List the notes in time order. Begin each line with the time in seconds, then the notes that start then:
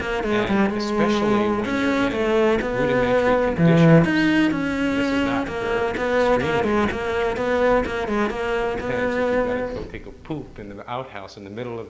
0.00 A#3
0.23 G#3
0.47 G3
0.69 G#3
1.65 C#4
2.11 A3
2.61 B3
3.57 E3
4.04 D#4
4.51 C#4
5.47 A#3
5.97 B3
6.40 A#3
6.63 G#3
6.91 A#3
7.36 B3
7.85 A#3
8.07 G#3
8.30 A#3
8.80 B3